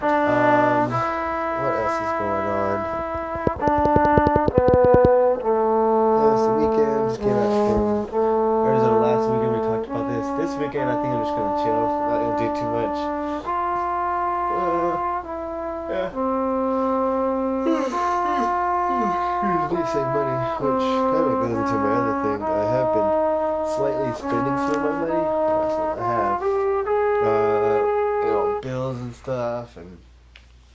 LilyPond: \new Staff \with { instrumentName = "trombone" } { \time 4/4 \tempo 4 = 67 d'4 e'2. | d'4 b4 a2 | gis4 a2 cis'4 | d'2. f'4~ |
f'4 e'4 c'2 | f'2 e'4 c'4 | cis'4 dis'2 cis'4 | dis'4 f'8 g'8 gis'2 | }